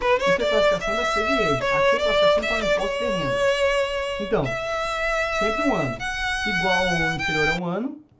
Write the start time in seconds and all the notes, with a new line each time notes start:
0.01 B4
0.19 C#5
0.39 D5
0.80 E5
1.60 C#5
1.99 D5
2.42 E5
2.61 D5
2.78 C#5
4.44 E5
5.99 F#5
7.18 G5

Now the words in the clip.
Isso é classificação da CVM. Aqui é classificação para o imposto de renda. Então, sempre um ano igual ou inferior a um ano